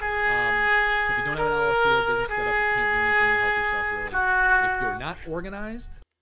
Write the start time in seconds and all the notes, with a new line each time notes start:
0.00 G#4
1.37 A#4
2.29 G#4
4.12 F#4